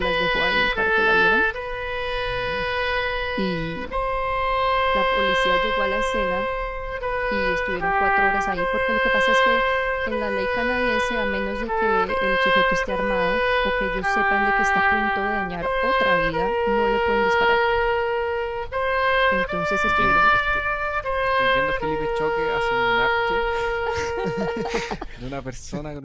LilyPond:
\new Staff \with { instrumentName = "oboe" } { \time 4/4 \tempo 4 = 77 b'4 a'4 b'2~ | b'4 c''2.~ | c''4 b'4 g'4 c''4~ | c''4 b'2 a'8 c''8~ |
c''8 b'4. g'2 | c''4 ais'2. | c''4 d''2 c''4 | ais'1 | }